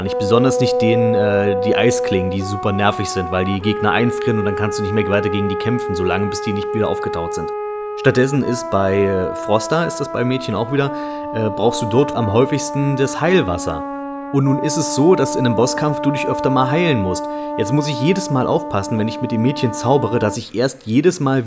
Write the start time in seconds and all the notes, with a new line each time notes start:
0.00 B3
2.39 F#4
3.62 G#4
8.40 E4
10.83 D4
13.21 C#4
14.41 D4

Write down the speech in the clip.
nicht, besonders nicht den, äh, die Eisklingen, die super nervig sind, weil die Gegner einfrieren und dann kannst du nicht mehr weiter gegen die kämpfen, solange bis die nicht wieder aufgetaut sind. Stattdessen ist bei äh, Froster, ist das bei Mädchen auch wieder, äh, brauchst du dort am häufigsten das Heilwasser. Und nun ist es so, dass in einem Bosskampf du dich öfter mal heilen musst. Jetzt muss ich jedes Mal aufpassen, wenn ich mit dem Mädchen zaubere, dass ich erst jedes Mal